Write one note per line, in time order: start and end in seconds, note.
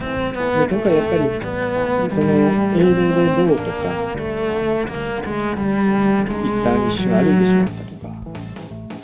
0.00 0.34 C4
0.34 0.69 B3
0.71 1.40 A3
1.43 2.10 B3
2.10 2.79 G3
2.83 3.48 C4
3.48 4.17 A#3
4.18 4.87 A3
4.88 5.23 A#3
5.25 5.57 G#3
5.57 6.26 G3
6.27 6.96 G#3
6.98 7.67 F#3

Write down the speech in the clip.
で今回やっぱりそのエイドでどうとか一旦一瞬歩いてしまったとか